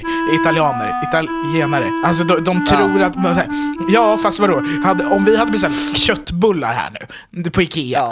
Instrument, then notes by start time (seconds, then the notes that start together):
clarinet
0.02 E4
0.60 B3
1.24 E4
2.50 D4
3.12 C4
3.44 D4
3.74 E4
4.36 D4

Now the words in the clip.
It- italianer, italienare. Alltså de, de tror att, men så här, ja fast vadå, hade, om vi hade beställt köttbullar här nu på Ikea, Ja.